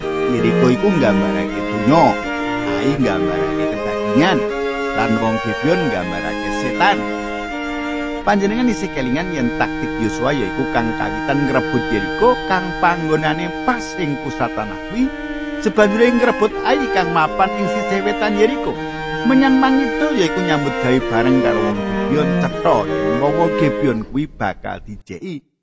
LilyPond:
<<
  \new Staff \with { instrumentName = "violin" } { \time 4/4 \tempo 4 = 80 dis''2 f''2 | dis''2 f''4 g''4 | gis''4 f''2 g''4~ | g''1~ |
g''1~ | g''4 gis''4 g''4 f''4~ | f''4 g''2 f''4 | d''4 dis''4. cis''8 c''4 | }
  \new Staff \with { instrumentName = "violin" } { \time 4/4 g'8 gis'8 ais'4 c''4 ais'8 gis'8 | g'4 c''4 cis''2 | c''2 ais'2~ | ais'1~ |
ais'1~ | ais'4 c''4 g'4 c''4 | ais'1~ | ais'2 gis'8 g'8 gis'4 | }
  \new Staff \with { instrumentName = "viola" } { \time 4/4 ais4 dis'2 d'4 | dis'4 gis'2 ais'4 | dis'2 d'4 dis'4~ | dis'1~ |
dis'1~ | dis'1 | d'4 dis'2 ais'4 | f'4 ais4 dis'2 | }
  \new Staff \with { instrumentName = "cello" } { \time 4/4 dis8 f8 g4 gis4 ais16 ais,8. | dis4 gis4 cis'4 ais4 | gis2 ais4 dis4~ | dis1~ |
dis2. dis'4 | d'4 c'4 ais4 gis4 | ais4 dis4 dis'4 d'8 c'8 | ais8 gis8 g8 f8 dis4 gis4 | }
>>